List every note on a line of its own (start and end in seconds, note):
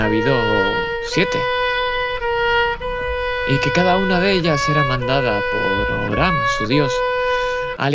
0.02 1.11 A#4
1.11 2.20 B4
2.20 2.76 A#4
2.80 4.43 B4
4.43 4.98 C#5
5.00 6.11 B4
6.11 6.67 C#5
6.70 7.77 B4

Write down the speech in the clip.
habido siete. Y que cada una de ellas era mandada por Oram, su dios, al